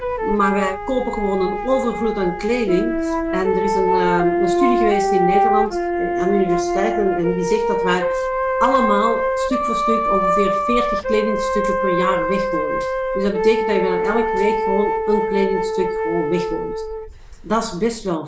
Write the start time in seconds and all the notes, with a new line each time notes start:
0.00 B4
0.17 A4
0.39 G#4
2.67 E4
3.43 A4
4.18 F4
4.90 G4
5.69 F4
7.22 A#4
8.00 C5
9.49 D5
11.03 C5
13.31 A4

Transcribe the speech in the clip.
Maar wij kopen gewoon een overvloed aan kleding. En er is een, uh, een studie geweest in Nederland eh, aan de en, die zegt dat wij allemaal stuk voor stuk ongeveer 40 kledingstukken per jaar weggooien. Dus dat betekent dat je wel elke week gewoon een kledingstuk gewoon weggooit. Dat is best wel